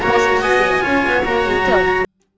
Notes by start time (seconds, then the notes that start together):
0.00 A#3 F#4 C#5 A#5
0.41 B3 D#5 G#5
0.81 C#4 F4 C#5
1.06 B3
1.25 A#3 F#4 A#5
1.46 G#3
1.65 F#3